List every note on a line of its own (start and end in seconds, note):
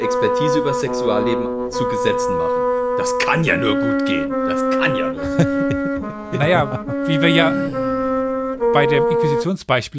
0.00 0.84 B3
0.84 1.69 B2
1.71 3.43 B3
3.45 4.29 C#4
4.29 5.14 C4
5.15 6.00 C#4
6.00 6.85 G#3
6.85 7.70 C#4
7.71 8.57 C4
8.59 9.44 A#3